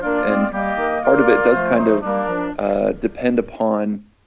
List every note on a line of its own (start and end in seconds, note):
0.00 0.24 A#3
0.00 0.25 D4
0.00 0.51 F4
0.00 0.53 D5
0.24 0.49 G#3
0.24 0.51 C4
0.51 0.76 G3
0.51 1.51 A#3
0.51 1.01 G4
0.51 1.03 D#5
0.76 1.01 D#3
1.02 1.54 A#3
1.02 1.77 F4
1.02 1.51 D5
1.51 2.03 F3
1.51 2.02 A3
1.51 2.02 C5
1.77 2.00 D#4
2.00 2.26 G3
2.00 2.29 A#3
2.00 2.50 D4
2.00 2.54 A#4
2.26 2.51 F3
2.26 2.55 D4